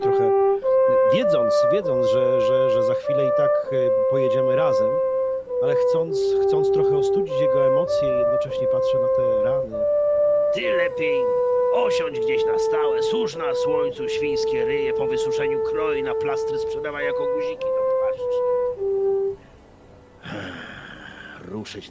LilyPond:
\new Staff \with { instrumentName = "horn" } { \time 4/4 \tempo 4 = 99 g'4 c''4 d''4 c''4~ | c''4 d''4 c''2~ | c''4 b'4 g'2 | c''4 d''4 c''2 |
d''4. c''8 b'2 | a'2 b'4 a'4~ | a'1 | b'4 c''4 b'4 g'4 | }